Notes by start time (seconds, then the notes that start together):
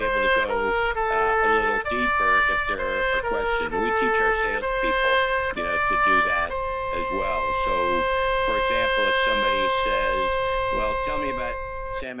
0.00 C5
0.48 A#4
0.95 A4
1.84 D5
2.78 C5
3.23 A#4
3.71 A4
4.61 C5
5.56 D5
6.49 C5